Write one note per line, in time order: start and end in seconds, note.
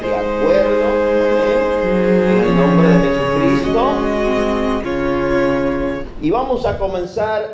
0.00 1.82 G#3
0.00 2.44 D#4
0.00 3.60 G#4
0.00 2.42 C5
1.82 2.42 F#3
2.42 3.03 F3
2.42 4.24 C#4
2.42 3.62 C#5
3.03 3.63 C#3
3.62 4.83 G#3
3.62 4.82 F#4
3.62 4.83 D#5
4.24 4.83 C4
4.83 6.03 C#3
4.83 6.03 C#4
4.83 6.03 F4
4.83 6.04 C#5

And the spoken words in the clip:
de acuerdo. Amén. En el nombre de Jesucristo. Y vamos a comenzar